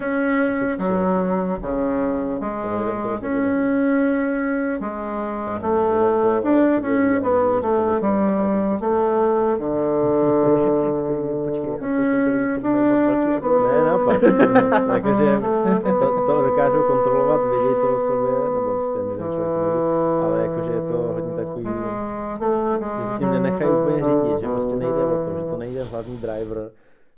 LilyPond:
\new Staff \with { instrumentName = "bassoon" } { \time 4/4 \tempo 4 = 75 cis'4 fis4 cis4 gis4 | cis'2 gis4 a4 | d'8 cis'8 b8 a8 g4 a4 | d2~ d8. cis'4 d'16~ |
d'8. b4 c'4 g8 a8 b16~ | b1 | e2. gis4 | a8 gis8 fis8 e8 d8 b,8 e4 | }